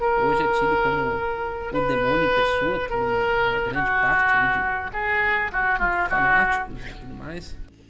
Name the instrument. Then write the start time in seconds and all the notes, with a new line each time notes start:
oboe
0.00 A#4
1.73 B4
2.89 A#4
3.74 F#4
4.93 G#4
5.52 F#4
5.79 F4
6.10 F#4